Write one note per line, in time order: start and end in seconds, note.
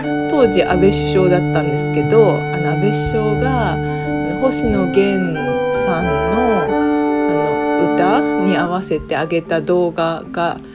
0.00 0.68 D4
0.00 6.00 D4
0.00 5.33 A4
0.00 5.34 F#5
0.69 4.03 D3
4.03 4.69 D4
4.69 5.36 C4
5.34 6.02 B3
5.34 5.98 B4
5.34 6.67 G5
5.98 6.67 C#4
5.98 6.67 E4
5.98 8.65 A4
6.67 8.66 D4
6.67 8.66 F#5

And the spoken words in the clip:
当時安倍首相だったんですけどあの安倍首相が星野源さんのあの歌に合わせてあげた動画が